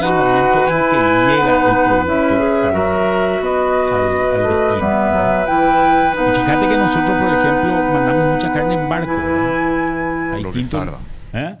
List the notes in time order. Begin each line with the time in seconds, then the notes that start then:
0.00 D#4 F#4 B4 F#5
0.67 E4 G#5
1.35 B3 D#4 F#5
2.05 C#4 E4 E5
2.38 G#4
2.72 F#3 F#4 A#4
3.39 B3 B4 D#5
4.42 A3
4.77 G3 B3 E5
5.12 F#3
5.46 E3 E4 G5
6.12 B3 D#4 F#5
9.03 E3 E4 G#5